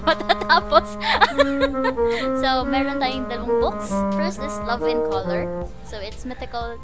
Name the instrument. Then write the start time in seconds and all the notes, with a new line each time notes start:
bassoon
0.00 G#3
1.29 C#4
1.71 C4
1.95 A#3
2.18 C4
2.61 C#4
3.02 G#3
3.45 A#3
3.68 G#3
3.88 G3
4.36 G#3
4.78 D#3
5.23 F3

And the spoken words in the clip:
matatapos. so, meron tayong dalawang books. First is Love in Color. So, it's mythical